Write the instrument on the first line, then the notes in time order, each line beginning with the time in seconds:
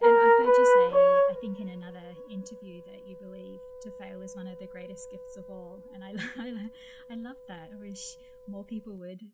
horn
0.01 A#4
0.45 B4
0.91 C#5
1.34 B4